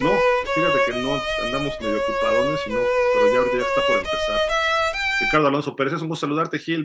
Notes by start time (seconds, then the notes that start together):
0.00 B4
0.46 C#5
0.90 D#5
1.81 C#5
2.69 B4
3.58 C#5
4.04 D#5
4.49 E5
4.93 G5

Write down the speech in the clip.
No, fíjate que no andamos medio ocupadones y no, pero ya ahorita ya está por empezar. Ricardo Alonso Pérez, es un gusto saludarte, Gil.